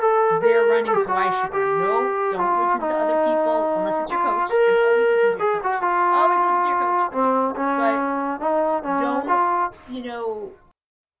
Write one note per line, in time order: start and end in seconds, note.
0.00 0.41 A4
0.41 0.84 A#4
0.87 0.94 A4
0.94 1.04 G4
1.08 1.51 F#4
1.52 2.38 G4
2.38 2.80 F4
2.80 4.09 D#4
4.09 4.50 F4
4.50 5.36 A#4
5.39 5.61 G#4
5.63 5.82 F#4
5.82 7.11 F4
7.11 7.54 C4
7.56 8.40 C#4
8.40 8.83 D#4
8.83 9.26 C#4
9.28 9.71 F4